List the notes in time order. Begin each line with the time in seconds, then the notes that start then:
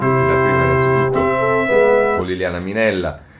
0.00 C3 E4 G4 C5
1.12 C4 E5
1.38 A4
1.67 G#3 B3 B4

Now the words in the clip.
Si dà prima innanzitutto con Liliana Minella